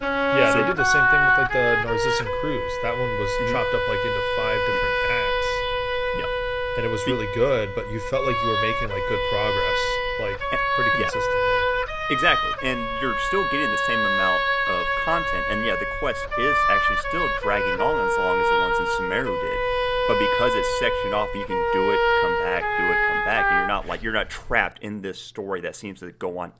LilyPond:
\new Staff \with { instrumentName = "oboe" } { \time 4/4 \tempo 4 = 81 cis'4 fis'4 gis'8 ais'8 b'4~ | b'1~ | b'2. cis''4 | b'2 cis''4 b'4 |
dis''4 cis''2.~ | cis''2 d''4 cis''8 b'8 | ais'2 b'2~ | b'4 ais'4. gis'4 g'8 | }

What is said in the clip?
Yeah, so, they do the same thing with like the Narzissenkreuz. That one was mm-hmm. chopped up like into five different acts. Yep. And it was really good, but you felt like you were making like good progress, like pretty consistently. Yeah. Exactly. And you're still getting the same amount of content. And yeah, the quest is actually still dragging on as long as the ones in Sumeru did. But because it's sectioned off, you can do it, come back, do it, come back, and you're not like you're not trapped in this story that seems to go on